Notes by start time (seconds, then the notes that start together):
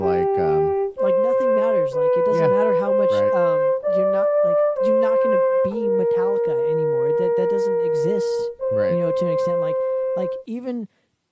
0.00 G4
0.97 C5
1.91 B4
2.84 C5
3.82 D5
4.76 C5
5.71 A#4
8.59 C5